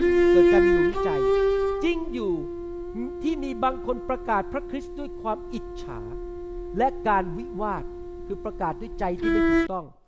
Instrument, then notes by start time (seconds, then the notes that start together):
viola
0.00 F4
0.93 G4
1.85 F4
9.23 E4